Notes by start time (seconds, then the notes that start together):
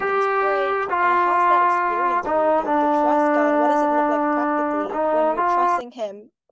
0.00 G4
0.89 F4
2.26 D#4
2.65 D4
4.93 D#4
5.36 F4